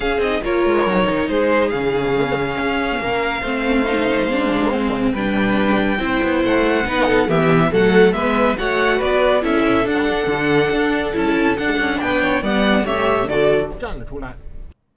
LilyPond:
<<
  \new Staff \with { instrumentName = "violin" } { \time 4/4 \tempo 4 = 140 f''8 dis''8 cis''2 c''4 | f''1~ | f''1 | g''2. fis''4~ |
fis''4 e''4 fis''4 e''4 | fis''4 d''4 e''4 fis''4~ | fis''2 a''4 fis''4 | g''4 fis''4 e''4 d''4 | }
  \new Staff \with { instrumentName = "violin" } { \time 4/4 gis'4 ais'2 gis'4~ | gis'2. ais'4 | c''1 | b'2 c''2 |
b'8 a'8 g'4 a'4 b'4 | cis''4 b'4 a'2~ | a'1 | b'8 cis''8 d''4 cis''4 a'4 | }
  \new Staff \with { instrumentName = "viola" } { \time 4/4 cis'8 dis'8 f'4 dis'2 | cis'1 | c'4 dis'4 d'4 c'4 | d'2 e'2 |
dis'4 b4 a4 b4 | fis'2 e'4 d'4~ | d'2 e'4 d'4~ | d'4 b4 g'4 fis'4 | }
  \new Staff \with { instrumentName = "cello" } { \time 4/4 cis'8 c'8 ais8 gis8 fis8 dis8 gis4 | cis2 cis'4 ais4 | a2 gis2 | g2 c'8 b8 a4 |
b4 e4 fis4 gis4 | a4 b4 cis'4 d'4 | d4 d'4 cis'4 d'8 cis'8 | b4 g4 a4 d4 | }
>>